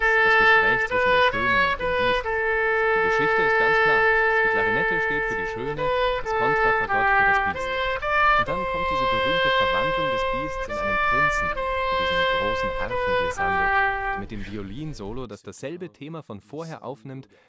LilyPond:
\new Staff \with { instrumentName = "oboe" } { \time 4/4 \tempo 4 = 135 a'2 b'4 cis''4 | b'4 a'2.~ | a'1~ | a'4 b'4 a'4. g'8~ |
g'4 c''4 d''4 c''4~ | c''1 | d''2 c''2~ | c''4 b'4 g'2 | }